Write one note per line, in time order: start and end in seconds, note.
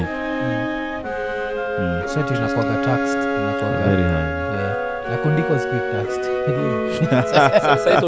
0.00 1.04 C4
0.00 1.02 D#4
0.00 1.04 D#5
0.00 1.00 G#5
1.02 2.04 G#3
1.02 5.04 G#4
1.02 2.04 C5
1.02 1.52 F#5
1.55 5.02 F5
2.04 4.54 C#4
2.04 6.04 C#5
4.55 5.04 B3
5.02 6.04 A#3
5.02 7.04 F#4
5.02 6.02 F#5
6.05 6.56 B3
6.05 8.03 B4
6.05 7.03 D#5
6.56 7.06 A3
7.03 8.03 G#3
7.03 8.03 G#4
7.03 8.03 E5